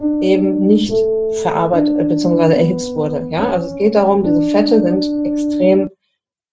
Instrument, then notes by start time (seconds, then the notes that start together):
tuba
0.00 D4
0.89 A3
1.72 D4
2.53 B3
3.38 C#4
4.23 D4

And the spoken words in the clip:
eben nicht verarbeitet äh, bzw. erhitzt wurde. Ja, also es geht darum, diese Fette sind extrem